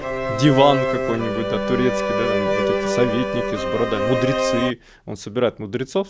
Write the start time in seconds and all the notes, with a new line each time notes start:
0.00 C3 G4 C5 E5
1.18 G3 B4 D5
3.54 C4 C5 D#5